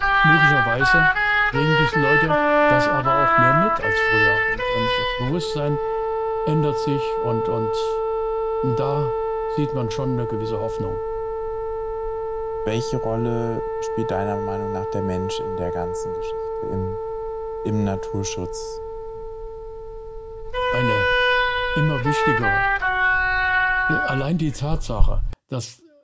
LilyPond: \new Staff \with { instrumentName = "oboe" } { \time 4/4 \tempo 4 = 79 g'4 fis'8 gis'8 ais'8 a'8 d'4 | e'4 a'4 b'4 a'4~ | a'1~ | a'1~ |
a'1~ | a'1~ | a'2. b'4~ | b'4 a'8 g'8 fis'2 | }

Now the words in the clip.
möglicherweise kriegen diese Leute das aber auch mehr mit als früher. Und, und das Bewusstsein ändert sich und, und da sieht man schon eine gewisse Hoffnung. Welche Rolle spielt deiner Meinung nach der Mensch in der ganzen Geschichte, im, im Naturschutz? Eine immer wichtigere. Allein die Tatsache, das